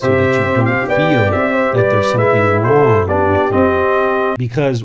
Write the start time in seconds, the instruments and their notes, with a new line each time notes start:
0.00 tuba C3, trombone G4, horn C5, trumpet E5
0.42 tuba C4
0.65 trumpet F5
0.87 tuba B3, horn D5, trumpet G5
1.32 tuba C4, trumpet E5
1.53 horn C5
1.72 tuba G3, horn B4, trumpet D5
2.16 tuba G#3, trombone E4, trumpet E5
2.63 tuba A3, horn A4, trumpet C5
3.05 tuba B3, trombone D4, horn G4, trumpet D5
3.51 trombone C4, tuba C4, trumpet D#5